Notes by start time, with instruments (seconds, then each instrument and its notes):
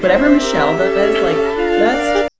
0.00 cello C4, viola D#4, violin C5 E5
0.40 viola G4, violin A#4
0.76 cello C#4, violin A4
1.53 cello D4, viola F4, violin F5
1.91 viola A#4, violin D5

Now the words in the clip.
whatever Michelle does, like just